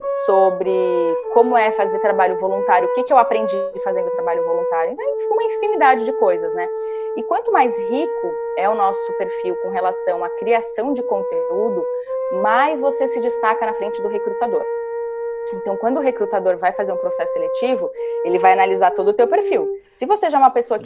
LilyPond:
\new Staff \with { instrumentName = "horn" } { \time 4/4 \tempo 4 = 97 cis''4 b'4 a'2 | b'4 cis''4 b'2 | a'1 | ais'1~ |
ais'4. b'2 c''8~ | c''8 ais'2.~ ais'8~ | ais'2. c''4~ | c''4 ais'4. gis'8 g'4 | }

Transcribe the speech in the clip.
sobre como é fazer trabalho voluntário, o que, que eu aprendi fazendo trabalho voluntário. Então, uma infinidade de coisas, né? E quanto mais rico é o nosso perfil com relação à criação de conteúdo, mais você se destaca na frente do recrutador. Então, quando o recrutador vai fazer um processo seletivo, ele vai analisar todo o teu perfil. Se você já é uma pessoa Sim.